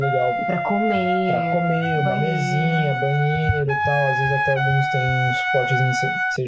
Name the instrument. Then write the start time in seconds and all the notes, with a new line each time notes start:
trumpet
0.00 F5
1.81 F#5
3.68 G#5
4.56 F#5